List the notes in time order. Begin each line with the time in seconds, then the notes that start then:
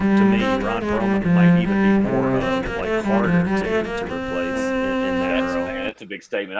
0.00 G3
0.40 C4
0.61 A#3
0.81 G#3
1.01 G3
1.24 F3
1.65 G3
2.04 C3
2.41 C4
2.66 A#3
2.83 A3
3.04 G3
3.25 F3
3.45 G3
3.64 A3
3.84 A#3
4.09 C4